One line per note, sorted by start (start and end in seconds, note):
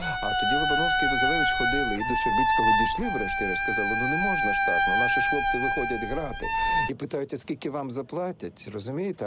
0.00 1.97 F#5
1.99 2.98 A5
3.02 6.42 G5
6.42 6.89 A5